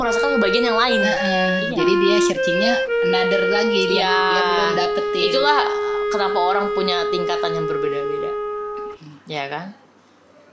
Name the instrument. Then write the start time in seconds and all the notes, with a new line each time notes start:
clarinet
0.02 A#4
0.86 C5
1.15 C#5
1.76 F4
2.33 C5
2.87 A#4
4.04 G#4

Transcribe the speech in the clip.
merasakan kebahagiaan yang lain Heeh, Iya. Jadi dia searchingnya another lagi dia, Iya. dia belum dapetin. itulah kenapa orang punya tingkatan yang berbeda-beda ya kan